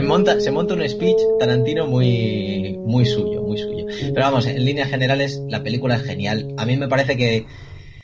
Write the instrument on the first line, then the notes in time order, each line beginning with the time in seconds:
tuba
0.00 G#3
0.99 A3
1.98 F#3
2.98 G#3
4.01 C#3